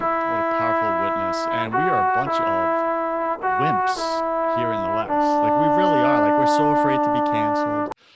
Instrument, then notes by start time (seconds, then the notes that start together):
trombone
0.00 E4
1.72 F#4
2.26 E4
3.42 F#4
3.96 E4
5.07 D4